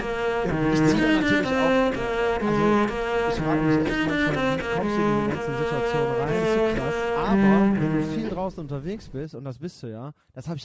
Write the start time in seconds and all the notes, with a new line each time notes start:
0.00 A#3
0.50 D#3
0.97 D#4
1.21 D4
1.43 C4
1.95 A#3
2.40 G#3
2.88 A#3
3.38 D#3
3.89 D#4
4.09 D4
4.34 C4
4.61 A#3
4.81 G#3
5.34 A#3
6.27 A3
6.77 A#3
7.27 G3
7.76 D#3